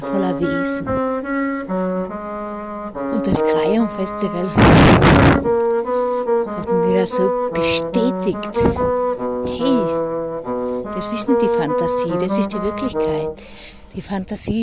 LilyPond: \new Staff \with { instrumentName = "bassoon" } { \time 4/4 \tempo 4 = 144 cis4 cis'4 c'4 cis'4 | fis4 gis2 cis4 | dis4 gis2. | cis'4 ais4 b4 ais8 gis8 |
ais4 b4 e4 fis4 | gis8 ais8 b4 b,4 e4~ | e4 b,4 gis4 ais4 | b4 f8 g8 gis4 dis4 | }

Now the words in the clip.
voller Wesen. Und das Crayon Festival hat mir das so bestätigt, hey, das ist nicht die Fantasie, das ist die Wirklichkeit. Die Fantasie